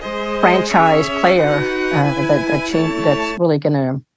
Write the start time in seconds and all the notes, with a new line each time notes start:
0.00 G#3 G#4 C5 D#5
0.67 C#4 C#5 E5
1.35 D#4 F#4 B4 F#5
2.01 E4 G#5
2.71 A3 C#5 A5